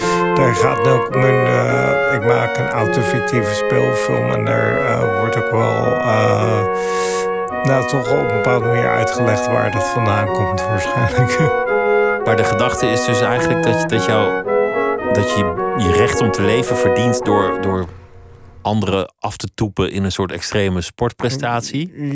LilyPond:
<<
  \new Staff \with { instrumentName = "trumpet" } { \time 4/4 \tempo 4 = 108 c''4 cis''4 dis''4 f''4 | fis''4 gis''4 dis''2 | e''4 fis''4 e''8 dis''4 cis''8~ | cis''4. dis''4 f''4 fis''8~ |
fis''8 gis''2 ais''8 gis''4 | fis''4 f''4 fis''4 dis''4 | gis''4 fis''4 e''4 dis''4 | cis''2 dis''4 cis''4 | }
  \new Staff \with { instrumentName = "horn" } { \time 4/4 a'4 ais'4 c''4 cis''4~ | cis''2 c''2 | cis''2~ cis''8 b'4 ais'8~ | ais'4. b'2 cis''8~ |
cis''8 dis''4 cis''2~ cis''8 | b'2 cis''4 b'4~ | b'4 ais'4 gis'4 fis'8 gis'8 | ais'8 gis'8 fis'2. | }
  \new Staff \with { instrumentName = "trombone" } { \time 4/4 f'2 fis'4 gis'4 | ais'4 gis'2.~ | gis'4 fis'2.~ | fis'2~ fis'8 gis'4 fis'8~ |
fis'4. f'4 fis'4 f'8 | fis'4 gis'4 fis'2 | e'8 dis'8 cis'4 b8 cis'8 dis'8 f'8 | fis'4 cis'8 ais8 b4 cis'4 | }
  \new Staff \with { instrumentName = "tuba" } { \time 4/4 f4 ais4 gis8 fis8 cis'4 | ais4 f8 fis8 gis2 | cis'8 b8 ais4. b4 fis8~ | fis4. b4 ais8 gis8 ais8~ |
ais8 b4 cis'4 fis4 cis'8 | b8 ais8 gis4 ais4 b4 | e4 fis4 gis8 ais8 b4 | fis8 gis8 ais8 fis8 b4 ais4 | }
>>